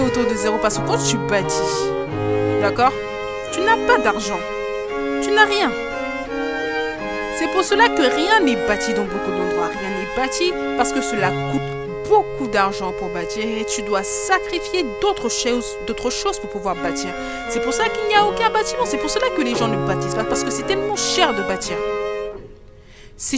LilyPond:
<<
  \new Staff \with { instrumentName = "violin" } { \time 4/4 \tempo 4 = 86 b'4 ais'2 gis'4 | dis''2. f''4~ | f''4 g''4 gis''4 f''4 | fis''4 gis''2 f''4~ |
f''4 dis''2.~ | dis''1 | f''2 dis''2 | cis''2 fis''4 dis''4 | }
  \new Staff \with { instrumentName = "viola" } { \time 4/4 ais'8 gis'4. g'4 dis'4 | c''4 gis'4 c''4 cis''4~ | cis''8 c''8 ais'4 c''4 gis'4 | ais'4 gis'4 c''4 cis''4~ |
cis''4 c''2.~ | c''1 | cis''2. c''4 | gis'2 cis''4 c''4 | }
  \new Staff \with { instrumentName = "horn" } { \time 4/4 b8 dis'8 e'8 ais8 dis'8 cis'8 c'4 | gis'4 dis'4 gis'2 | cis'4 dis'2 cis'4~ | cis'4 dis'4 gis'2~ |
gis'1~ | gis'1~ | gis'4 ais'2 gis'8 fis'8 | f'4. dis'8 cis'4 gis'4 | }
  \new Staff \with { instrumentName = "double bass" } { \time 4/4 gis4 cis4 dis4 gis,4 | gis4 c'4 gis4 cis'4 | ais8 c'8 cis'8 dis'8 gis4 cis'8 b8 | ais4 c'4 gis4 cis'4 |
cis4 gis2.~ | gis1 | cis'8 c'8 ais8 gis8 fis4 gis4 | cis4 cis'8 c'8 ais4 gis4 | }
>>